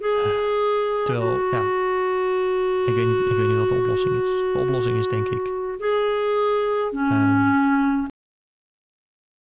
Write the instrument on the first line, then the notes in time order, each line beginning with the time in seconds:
clarinet
0.00 G#4
1.17 F#4
5.79 G#4
6.92 C#4